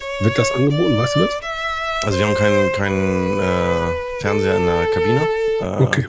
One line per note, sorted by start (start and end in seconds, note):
0.00 0.69 C#5
0.70 1.41 D5
1.41 2.10 E5
2.10 2.81 C5
2.84 4.24 B4
4.24 5.65 A4